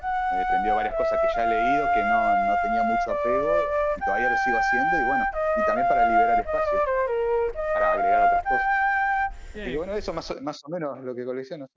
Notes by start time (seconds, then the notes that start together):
0.00 F#5
0.89 E5
1.33 F5
3.07 D5
3.99 G5
5.33 D#5
5.75 F5
6.45 D#5
6.65 D5
6.85 C5
7.06 A#4
7.55 D#5
7.97 F5
8.44 G5